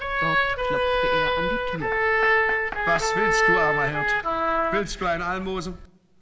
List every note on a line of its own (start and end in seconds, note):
0.00 0.56 C#5
0.56 1.78 B4
1.80 2.71 A4
2.74 3.00 G#4
3.00 3.91 A4
3.93 4.23 G#4
4.23 4.84 E4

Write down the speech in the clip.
Dort klopfte er an die Tür. Was willst du, armer Hirt? Willst du ein Almosen?